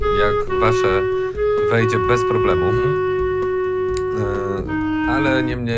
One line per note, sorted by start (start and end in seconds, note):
0.00 0.45 G#4
0.46 1.33 F#4
1.33 1.76 G#4
1.76 4.65 F#4
4.65 5.54 D#4